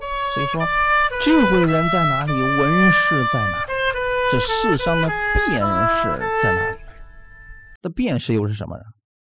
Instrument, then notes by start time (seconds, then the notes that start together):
oboe
0.00 C#5
0.59 D5
1.10 B4
1.67 E5
2.27 D5
3.68 C5
3.94 B4
4.48 A4
4.79 B4
5.07 G#4
5.60 E4
6.20 A4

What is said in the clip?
所以说，智慧人在哪里？文士在哪里？这世上的辨识在哪里呢？的辨识又是什么呢？